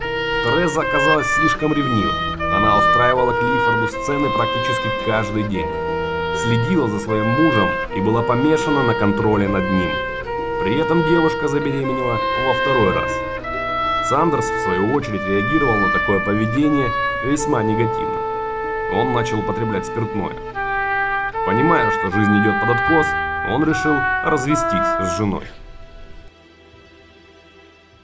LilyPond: \new Staff \with { instrumentName = "oboe" } { \time 4/4 \tempo 4 = 76 ais'4 c''8 d''8 dis''4 d''4 | ais'4 c''2 ais'4~ | ais'4 c''4 ais'2 | c''4 ais'2 c''4~ |
c''4 e''4 a'4 d''4~ | d''4 cis''4 a'2~ | a'2 g'4 a'4 | g'2 fis'4 e'4 | }